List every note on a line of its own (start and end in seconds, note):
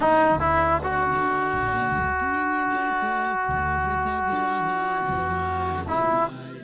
0.00 0.40 D#4
0.40 0.82 E4
0.83 5.86 F#4
5.88 6.30 E4